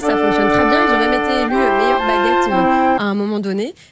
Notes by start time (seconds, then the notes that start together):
0.00 D4 A4 D5 F#5
1.48 E4 G4 C5 G5
1.98 F4 A5
2.49 C4 E4 G5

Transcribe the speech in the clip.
Ça fonctionne très bien. Ils ont même été élus meilleure baguette euh, à un moment donné.